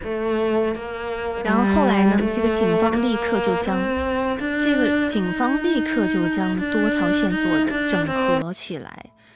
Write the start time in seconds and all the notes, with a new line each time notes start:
0.03 A3
0.75 A#3
1.45 G3
2.20 A3
2.94 A#3
3.65 C4
4.39 D4
5.11 D#4
6.58 D4
7.30 D#4
7.70 D4
8.07 C4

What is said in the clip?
然后后来呢，这个警方立刻就将这个警方立刻就将多条线索整合起来，